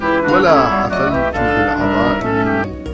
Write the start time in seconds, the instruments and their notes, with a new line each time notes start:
0.00 bassoon E3, clarinet E4, oboe G4, flute B4
0.22 clarinet D4, oboe F#4
0.43 bassoon A3, clarinet C#4, oboe E4, flute C#5
0.68 bassoon G3, clarinet B3
0.89 bassoon F#3, clarinet A3, oboe F#4, flute D5
1.09 bassoon E3, oboe G4, flute E5
1.32 bassoon D3, clarinet D4, oboe A4, flute F5
1.78 bassoon G3, oboe A#4, flute E5
2.21 bassoon A3, clarinet C#4, oboe A4
2.45 oboe G4